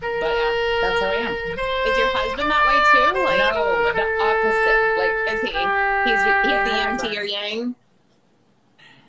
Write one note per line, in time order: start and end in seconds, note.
0.01 1.56 A#4
1.56 2.35 C5
2.40 3.14 D5
3.14 3.53 C5
3.55 3.93 A#4
3.93 5.51 A4
5.53 7.09 G4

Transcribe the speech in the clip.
But Yeah. that's how I am. Is your husband that way too? Like, no, the opposite. Like is he? He's he's the then I yin to your yang.